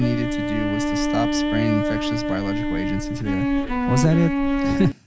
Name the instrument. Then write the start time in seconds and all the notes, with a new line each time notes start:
viola
0.00 D4
3.24 C#4
3.68 B3
4.09 C#4